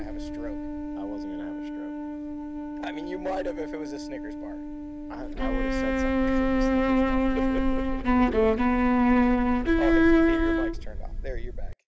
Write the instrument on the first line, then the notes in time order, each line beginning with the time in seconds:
viola
0.00 D4
5.38 C4
8.04 B3
8.33 A3
8.57 B3
9.66 E4